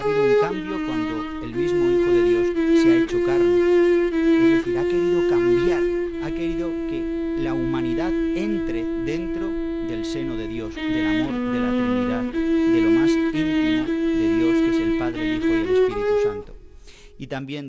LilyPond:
\new Staff \with { instrumentName = "viola" } { \time 4/4 \tempo 4 = 117 gis'4 dis'2 f'4~ | f'4 e'4 f'2 | e'4 f'2. | e'1~ |
e'1~ | e'4 dis'4 b2 | e'2 dis'4 e'4~ | e'4. dis'8 e'8 fis'8 gis'4 | }